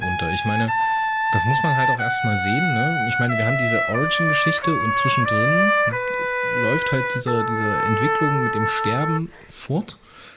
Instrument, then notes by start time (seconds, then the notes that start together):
trumpet
0.00 G#5
0.67 A5
1.98 F#5
3.28 E5
3.93 D5
4.61 C#5
5.24 D5
5.91 B4
7.26 A4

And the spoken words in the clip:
unter? Ich meine, das muss man halt auch erstmal sehen. Ne? Ich meine, wir haben diese Origin-Geschichte und zwischendrin läuft halt diese, diese Entwicklung mit dem Sterben fort.